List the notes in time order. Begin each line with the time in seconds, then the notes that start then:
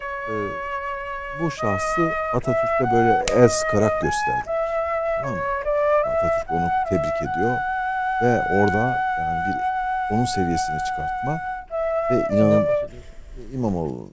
0.00 C#5
1.57 D#5
2.44 E5
2.82 F#5
3.24 D#5
4.02 G#5
4.46 E5
5.23 C#5
5.64 D5
6.03 E5
6.46 F#5
6.84 E5
7.24 F#5
11.70 E5
12.29 D5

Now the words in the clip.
e, bu şahsı Atatürk'te böyle el sıkarak gösterdiler. Tamam mı? Atatürk onu tebrik ediyor ve orada yani bir onun seviyesine çıkartma ve inanın İmamoğlu.